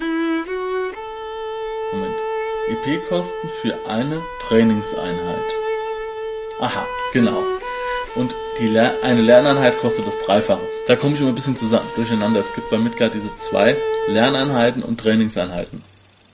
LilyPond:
\new Staff \with { instrumentName = "violin" } { \time 4/4 \tempo 4 = 130 e'4 fis'4 a'2~ | a'1~ | a'4 b'4 a'2~ | a'2~ a'8 b'4 fis'8~ |
fis'8 b'4 a'2~ a'8~ | a'1~ | a'4 ais'2.~ | ais'4 a'2. | }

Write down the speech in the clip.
Moment. EP-Kosten für eine Trainingseinheit. Aha, genau. Und die Ler eine Lerneinheit kostet das Dreifache. Da komme ich immer ein bisschen zusammen, durcheinander. Es gibt bei Midgard diese zwei Lerneinheiten und Trainingseinheiten.